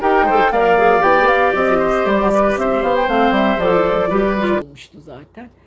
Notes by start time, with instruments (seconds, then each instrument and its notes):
0.00 bassoon D#4, clarinet G4, oboe A#4, flute G5
0.25 clarinet A4, oboe C5
0.51 bassoon A#3, clarinet A#4, oboe D5, flute F5
0.77 clarinet G#4
0.99 bassoon B3, clarinet G4, flute G5
1.27 flute F5
1.54 bassoon C4, flute D#5
1.78 oboe C5
2.05 bassoon G3, flute D5
2.33 oboe B4
2.57 bassoon C4, oboe C5, flute E5
2.82 bassoon B3, flute F5
2.96 flute G5
3.07 bassoon A3, clarinet C4, flute F5
3.30 bassoon G3, flute E5
3.58 bassoon F3, clarinet A4, flute D5
4.09 bassoon G3, clarinet G4, oboe B4
4.38 clarinet F4